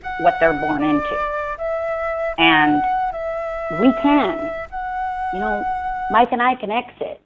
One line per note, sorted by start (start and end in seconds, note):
0.02 0.79 F#5
0.79 1.57 D5
1.57 2.35 E5
2.37 3.12 F#5
3.12 4.68 E5
4.70 6.25 F#5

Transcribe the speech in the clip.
what they're born into, and we can. You know, Mike and I can exit.